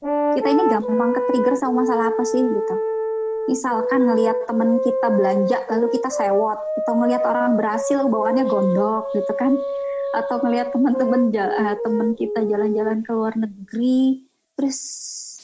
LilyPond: \new Staff \with { instrumentName = "horn" } { \time 4/4 \tempo 4 = 148 d'4 a'4 b'2 | a'1~ | a'4 b'2 c''4~ | c''2 ais'4 d''4 |
dis''2. cis''4 | c''2 cis''2~ | cis''2. c''4 | gis'4 ais'4 gis'2 | }